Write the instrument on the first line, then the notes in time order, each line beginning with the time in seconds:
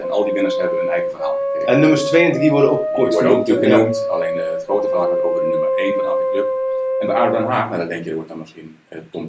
horn
0.00 C5
1.16 C#5
2.32 D#5
3.51 C#5
4.67 C5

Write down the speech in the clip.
en al die winnaars hebben een eigen verhaal gekregen. En nummers 2 en 3 worden ook kort worden ook natuurlijk genoemd, alleen het grote verhaal gaat over de nummer 1 van elke club. En bij ADO Den Haag, nou, dan denk je, er wordt dan misschien eh, Tom